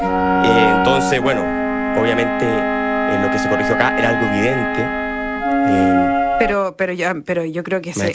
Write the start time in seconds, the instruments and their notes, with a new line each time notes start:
0.00 bassoon F#3, clarinet C#4, oboe A#4, flute F#5
1.17 bassoon G#3, clarinet C4, oboe G#4, flute D#5
5.39 bassoon C#4, clarinet C#4, flute F5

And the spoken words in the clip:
Eh, entonces, bueno, obviamente eh, lo que se corrigió acá era algo evidente. Pero, pero, ya, pero yo creo que es,